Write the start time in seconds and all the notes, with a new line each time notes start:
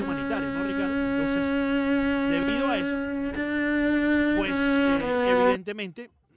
0.00 C#4
3.34 D4
4.46 C#4
5.00 B3